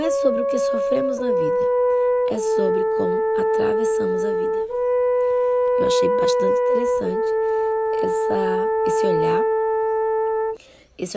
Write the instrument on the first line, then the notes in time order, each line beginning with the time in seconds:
horn
0.00 C#5
1.17 B4
2.34 A4
4.69 B4
7.02 A4